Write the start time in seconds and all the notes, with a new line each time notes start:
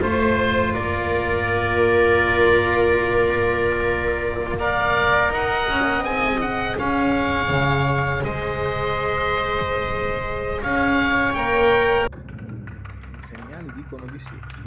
0.00 A3 F4 C5
0.73 A#3 A#4 D5
4.58 A#4 D5 F5
5.29 D#4 D#5 F#5
5.68 C#4
6.03 C4 G#4 G#5
6.40 F#5
6.78 C#4 C#5 F5
7.48 C#3
8.23 G#3 C5 D#5
10.62 C#4 C#5 F5
11.33 A#3 A#4 G5